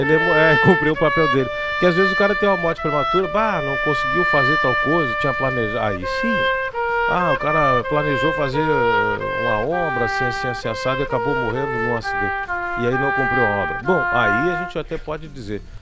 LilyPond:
\new Staff \with { instrumentName = "oboe" } { \time 4/4 \tempo 4 = 130 a'2 cis''4 d''4~ | d''2 e''4 d''4~ | d''1~ | d''4 c''4. ais'4 c''8 |
d''4 c''4. ais'4. | c''4 g'2 c''4 | ais'4 a'4 g'4 f'4 | g'2 f'2 | }